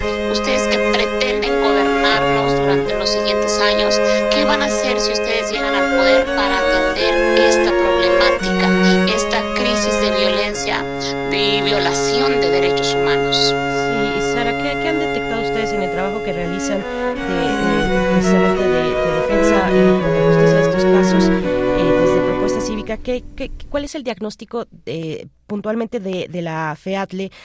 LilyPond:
<<
  \new Staff \with { instrumentName = "violin" } { \time 4/4 \tempo 4 = 84 dis''2 f''2 | dis''2.~ dis''8. f''16~ | f''8. fis''4 gis''4 cis''4 fis''16~ | fis''8. dis''2 f''4~ f''16~ |
f''1~ | f''1 | fis''4. e''8 dis''4 e''8 dis''8 | cis''2 b'2 | }
  \new Staff \with { instrumentName = "violin" } { \time 4/4 c''2 cis''2 | c''2.~ c''8. cis''16~ | cis''16 c''8 cis''4 c''4 ais'8 c''8 cis''16~ | cis''4.~ cis''16 c''4 cis''4~ cis''16~ |
cis''1~ | cis''1~ | cis''4 b'8 ais'8 b'2~ | b'4 ais'4 fis'2 | }
  \new Staff \with { instrumentName = "viola" } { \time 4/4 gis'1~ | gis'1~ | gis'8. cis'8 dis'8 f'2 ais'16~ | ais'8. gis'2.~ gis'16~ |
gis'1~ | gis'1 | cis'4 fis'2 e'8 fis'8 | gis'4 fis'8 e'8 d'2 | }
  \new Staff \with { instrumentName = "cello" } { \time 4/4 gis2 cis'4 cis4 | gis2.~ gis8. cis'16~ | cis'8. ais4 a4 ais4 fis16~ | fis8. gis2 cis4~ cis16~ |
cis1~ | cis2. cis'8 b8 | ais8 gis8 fis4 b8 ais8 gis8 fis8 | e4 fis4 b,2 | }
>>